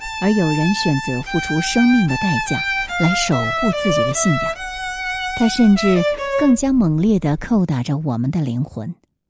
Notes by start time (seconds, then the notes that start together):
0.00 A5
1.25 G5
2.08 A5
2.46 G5
2.88 F5
3.32 E5
3.72 D5
4.14 E5
4.55 F#5
5.75 E5
5.95 D5
6.18 C#5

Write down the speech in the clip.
而有人选择付出生命的代价来守护自己的信仰。他甚至更加猛烈的叩打着我们的灵魂。